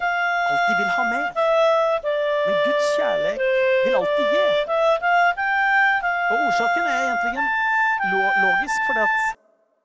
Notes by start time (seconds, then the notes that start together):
0.00 F5
1.34 E5
2.02 D5
3.36 C5
3.99 D5
4.66 E5
5.00 F5
5.35 G5
6.01 F5
7.35 A5
7.98 G5
8.66 A5